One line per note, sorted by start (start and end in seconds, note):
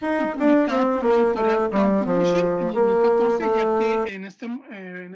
0.01 0.35 D#4
0.39 0.69 D4
0.69 1.02 C4
1.02 1.34 A#3
1.34 1.68 A3
1.71 2.05 G3
2.05 2.73 F3
2.74 3.39 A#3
3.39 4.07 A3